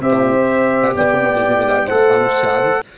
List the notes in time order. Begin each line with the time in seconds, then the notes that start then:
0.00 C4 G4 C5 E5
0.94 B3 D5 G5
1.86 A3 A4 C5 F#5